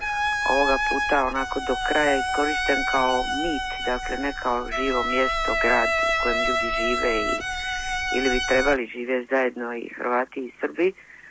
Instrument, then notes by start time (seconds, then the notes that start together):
violin
0.00 G#5
1.34 F#5
4.71 E5
7.40 F#5